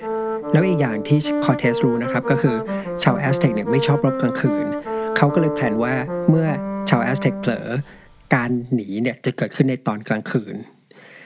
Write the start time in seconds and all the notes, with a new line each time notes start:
0.00 A3
0.40 D3
1.22 D4
1.61 A#3
2.02 C4
2.23 A#3
2.44 A3
2.66 G3
2.83 F3
3.05 G3
3.23 F3
3.64 A#3
4.03 C4
4.42 D4
4.84 A3
5.25 D3
6.05 F3
6.44 G3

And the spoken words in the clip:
แล้วอีกอย่างที่คอเทสรู้นะครับก็คือชาวแอสเท็กเนี่ยไม่ชอบรบกลางคืนเขาก็เลยวางแผนว่าเมื่อชาวแอสเท็กเผลอการหนีเนี่ยจะเกิดขึ้นในตอนกลางคืน